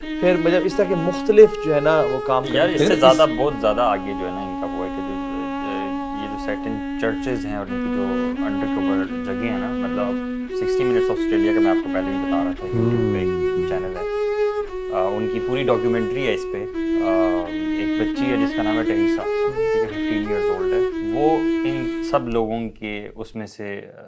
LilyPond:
\new Staff \with { instrumentName = "viola" } { \time 4/4 \tempo 4 = 86 dis'4 cis'4 gis'4. dis'8~ | dis'4 cis'2.~ | cis'2. b4 | cis'4 b2 fis'4 |
e'4 cis'4 fis'2 | gis'4 fis'2. | e'4 dis'4 cis'8 dis'8 e'8 gis'8 | a'8 dis'8 gis'8 fis'8 e'2 | }